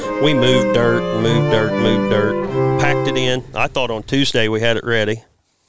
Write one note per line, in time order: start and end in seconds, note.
0.00 0.44 G#3
0.00 0.85 D#4
0.00 1.23 C5
0.00 0.81 C5
0.45 0.82 G3
0.81 1.23 F3
0.81 1.26 G#4
0.81 2.45 D5
1.23 1.64 D3
1.23 1.66 F4
1.23 1.43 B4
1.43 1.64 A4
1.65 2.45 G3
1.65 2.06 D4
1.65 2.49 B4
2.06 2.25 G4
2.25 2.46 F4
2.45 3.27 C3
2.45 3.31 E4
2.45 3.31 G4
2.45 3.31 C5